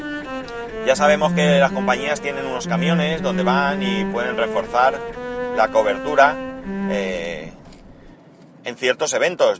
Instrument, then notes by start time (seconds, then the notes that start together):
cello
0.00 D4
0.24 C4
0.44 A#3
0.70 A3
0.95 G3
1.20 F3
1.68 G3
1.93 A3
2.16 A#3
2.63 F3
3.19 F#3
3.65 G3
4.15 A3
4.64 A#3
5.13 B3
5.62 C4
6.64 G3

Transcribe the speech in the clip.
Ya sabemos que las compañías tienen unos camiones donde van y pueden reforzar la cobertura eh, en ciertos eventos.